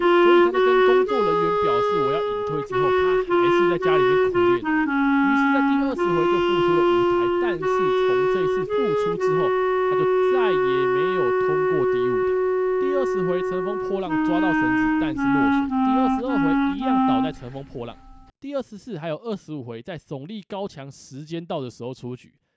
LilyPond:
\new Staff \with { instrumentName = "clarinet" } { \time 4/4 \tempo 4 = 111 f'4 fis'4 gis'2~ | gis'4 fis'4 f'4 fis'4 | f'8 dis'8 cis'2 f'4~ | f'2 fis'2 |
gis'4 fis'2.~ | fis'1~ | fis'2 dis'2 | cis'4 c'4 cis'4 c'4 | }